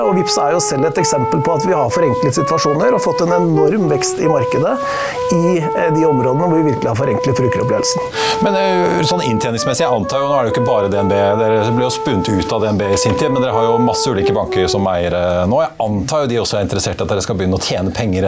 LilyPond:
\new Staff \with { instrumentName = "saxophone" } { \time 4/4 \tempo 4 = 129 gis'2 a'2 | b'4 cis''4 b'4 a'8 g'8 | fis'4 b'4 cis''4 b'4 | a'2. b'4~ |
b'4. a'2~ a'8~ | a'8 d''8 b'8 cis''4 b'4 a'8~ | a'2.~ a'8 b'8~ | b'4 a'4. g'8 fis'4 | }